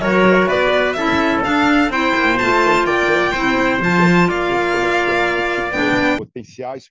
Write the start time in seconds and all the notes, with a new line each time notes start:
0.00 F#3 F#4 A#4 C#5
0.48 B3 B4 D5
0.92 C#4 E4 A4 E5
1.43 D4 F5
1.88 C4 E4 C5 G5
2.15 A#3
2.38 A3 F4 A5
2.83 A#3 D5 G5
3.32 C4 E4 C5
3.80 F3 F4 A5
4.28 A#3 D5 F5
5.70 B3 D4 G5